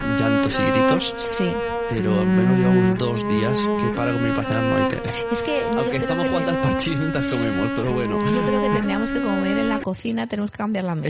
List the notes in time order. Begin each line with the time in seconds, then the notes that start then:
0.00 C#4
0.53 C4
0.98 A#3
1.97 F#3
2.96 G#3
3.94 C#4
4.43 C4
4.94 A#3
5.91 C4
6.85 C#4
7.87 G#3
8.83 C#4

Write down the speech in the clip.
llantos y gritos, Sí. Pero al menos llevamos dos días que para comer y para cenar no hay tele. Es que yo Aunque creo estamos que jugando te- al parchís mientras comemos, pero bueno. yo creo que tendríamos que comer en la cocina, tenemos que cambiar la mesa.